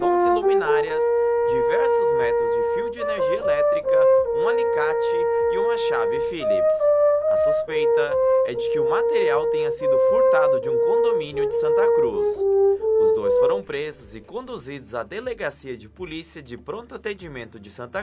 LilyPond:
\new Staff \with { instrumentName = "horn" } { \time 4/4 \tempo 4 = 141 f'4 g'8 a'8 ais'2~ | ais'2. d''8 c''8 | d''4 c''4 ais'2~ | ais'2. dis''4 |
d''4 dis''4 ais'4 c''4 | ais'2. c''4~ | c''4 ais'4. gis'8 ais'4~ | ais'8 gis'8 g'4 a'4 b'4 | }